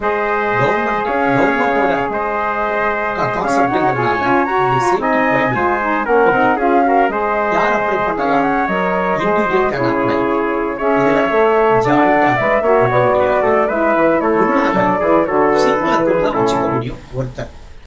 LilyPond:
<<
  \new Staff \with { instrumentName = "flute" } { \time 4/4 \tempo 4 = 114 dis''2 f''2 | dis''2~ dis''8 f''8 fis''8 gis''8~ | gis''8 ais''4 gis''2 fis''8~ | fis''8 f''4 dis''2 f''8 |
fis''8 dis''2 cis''4.~ | cis''8 e''2 fis''4 e''8~ | e''8 d''4. e''4 cis''4 | d''4 cis''8 b'4. a'4 | }
  \new Staff \with { instrumentName = "trumpet" } { \time 4/4 c''2 cis''2 | c''2~ c''8 cis''4.~ | cis''4. dis''4 c''4 ais'8~ | ais'8 gis'8 ais'8 c''2 cis''8~ |
cis''4. c''4 gis'4.~ | gis'8 cis''2 d''4. | cis''4 b'8 a'8 b'4 a'4~ | a'8 gis'8 a'4. gis'8 e'4 | }
  \new Staff \with { instrumentName = "saxophone" } { \time 4/4 gis'1~ | gis'2. fis'8 gis'8 | f'8 fis'8 f'8 dis'4 f'8 dis'8 cis'8 | dis'8 f'8 fis'8 gis'2~ gis'8~ |
gis'8 ais'4 gis'8 fis'8 e'4.~ | e'8 gis'4 a'2 b'8 | fis'2 e'2 | d'8 e'8 fis'4 e'8. d'16 cis'4 | }
  \new Staff \with { instrumentName = "bassoon" } { \time 4/4 gis2 cis'4 cis4 | gis2~ gis8 cis'8 dis'8 f'8 | cis'8 fis'4 c'4 gis4 ais8 | c'8 cis'4 gis2 cis'8~ |
cis'8 fis4 gis4 cis4.~ | cis8 cis'4 a4 d'4 gis8 | ais8 b4 a8 gis8 e8 a8 cis'8 | fis8 e8 d4 e4 a,4 | }
>>